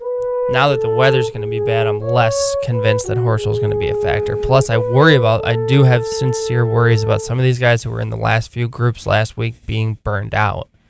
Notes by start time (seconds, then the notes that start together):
0.00 B4
0.65 A4
1.33 G#4
2.00 C#5
2.71 B4
3.04 F#4
3.34 G#4
4.69 B4
5.35 A4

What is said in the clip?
Now that the weather's going to be bad, I'm less convinced that Horschel's going to be a factor. Plus, I worry about, I do have sincere worries about some of these guys who were in the last few groups last week being burned out.